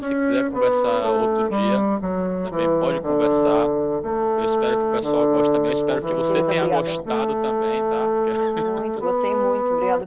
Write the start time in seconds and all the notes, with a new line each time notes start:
0.00 C#4
0.53 B3
1.01 A3
1.50 G3
2.01 F#3
2.50 E3
3.02 D3
4.02 A3
5.01 D3
6.01 E3
7.05 A3
8.99 B3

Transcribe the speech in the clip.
Se quiser conversar outro dia, também pode conversar. Eu espero que o pessoal goste também. Eu espero que você tenha obrigada. gostado também, tá? Muito, gostei muito. Obrigada